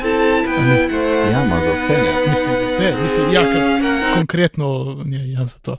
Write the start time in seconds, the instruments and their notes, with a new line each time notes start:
0.00 cello C4, viola E4, violin A4 A5
0.44 cello B3, violin B4 G5
0.88 cello A3, violin C5 F#5
1.32 cello B3, viola D#4, violin B4
2.91 cello C4, violin G#4
3.37 cello C#4, viola C#4, violin F5
3.80 cello A#3, violin A#4 F#5
4.01 cello C4, viola D#4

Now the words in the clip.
A ni? Ja, ima za vse ne. Mislim, za vse. Mislim, ja, ker konkretno je ja, za to.